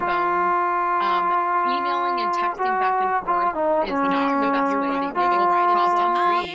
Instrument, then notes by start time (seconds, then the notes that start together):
trombone
0.00 F4
2.58 F#4
3.26 F4
3.54 D#4
3.87 C#4
5.14 F4